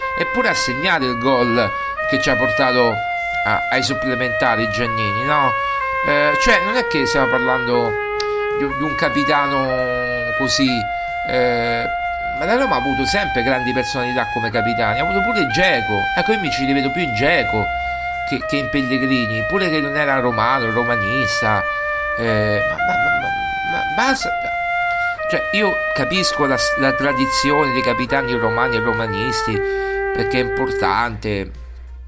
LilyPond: \new Staff \with { instrumentName = "trumpet" } { \time 4/4 \tempo 4 = 62 c''4 cis''4 dis''4 f''4 | dis''4 cis''4 c''4 ais'4 | gis'4 cis''4 dis''4 f''4~ | f''4 g''4 gis''4 f''4 |
g''4 f''2 dis''4~ | dis''4 d''2 dis''8 f''8 | g''4 f''4 dis''4 d''4 | c''4 ais'4 a'8 g'4. | }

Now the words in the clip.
eppure ha segnato il gol che ci ha portato a, ai supplementari Giannini, no? Eh, cioè, non è che stiamo parlando di, di un capitano così. Eh, ma la Roma ha avuto sempre grandi personalità come capitani. Ha avuto pure Geco. Ecco, io mi ci rivedo più in Geco che, che, in Pellegrini. Pure che non era romano, romanista. Eh, ma, ma, ma, ma, basta. Cioè, io capisco la, la tradizione dei capitani romani e romanisti perché è importante